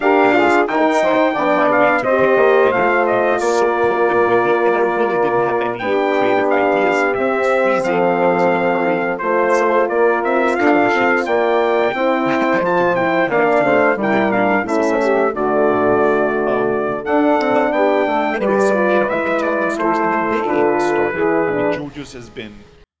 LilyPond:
<<
  \new Staff \with { instrumentName = "trumpet" } { \time 4/4 \tempo 4 = 88 f''4 g''4. f''8 dis''4 | f''8 dis''8 d''2.~ | d''8 g''4 f''4 e''4 f''8~ | f''4. c''4 d''8 e''8 f''8~ |
f''8 g''2 a''8 g''8 f''8~ | f''8 g''8 f''8 e''4 d''4.~ | d''4 fis''4 g''4 d''4 | e''8 d''8 c''4 b'2 | }
  \new Staff \with { instrumentName = "saxophone" } { \time 4/4 ais'8 gis'8 ais'8 c''8 d''4 c''4~ | c''4 ais'2.~ | ais'8 g'2. a'8~ | a'4. c''4 ais'4 a'8~ |
a'8 d''4 c''2 d''8 | c''8 ais'4 e'8 g'8 fis'4.~ | fis'4 a'4 g'8 a'8 b'4~ | b'4 a'2 gis'4 | }
  \new Staff \with { instrumentName = "horn" } { \time 4/4 g'8 f'8 dis'4 d'4 g'4 | f'1~ | f'8 d'2 c'4.~ | c'4. f'2~ f'8~ |
f'4. e'4 f'8 e'8 d'8~ | d'8 e'8 d'8 cis'4 a4.~ | a4 d'2 g'8 f'8 | e'2 f'4 e'8 d'8 | }
  \new Staff \with { instrumentName = "bassoon" } { \time 4/4 d'4 dis'4 b4 c'8 ais8 | a4 ais2.~ | ais8 b2 c'4 f8~ | f4. a4 ais8 c'8 d'8 |
c'8 ais4 c'4 f4 ais8 | a8 g4 a4 d4.~ | d4 d'8 c'8 b8 a8 g4 | gis4 a4 d4 e4 | }
>>